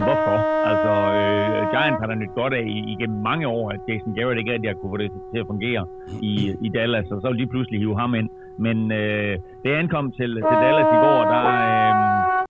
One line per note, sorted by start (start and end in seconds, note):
0.00 2.01 D#4
2.01 10.40 F#4
10.42 11.44 D#4
11.45 12.46 F#4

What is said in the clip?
hvorfor? Altså, uh, Giants har da nyt godt af igennem mange år, at Jason Garrett ikke rigtig har kunne få det til at fungere i, i Dallas, og så vil de pludselig hive ham ind. Men uh, det ankom til, til Dallas i går, der... Uh,